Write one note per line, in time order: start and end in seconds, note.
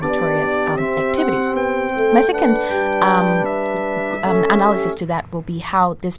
0.00 0.75 B3
0.00 0.77 D4
0.00 1.92 G4
0.00 0.76 D5
0.75 1.52 C4
0.75 2.29 C4
0.75 1.15 E5
1.16 1.55 F#5
1.53 1.92 B3
1.53 2.32 G5
1.95 2.69 A3
1.95 2.32 A4
2.29 4.21 D4
2.29 4.23 B4
2.29 2.70 F#5
2.69 4.23 G3
2.69 3.45 G5
3.45 4.98 E5
4.22 5.00 A3
4.22 4.99 C#4
4.22 4.60 A4
4.60 4.98 G4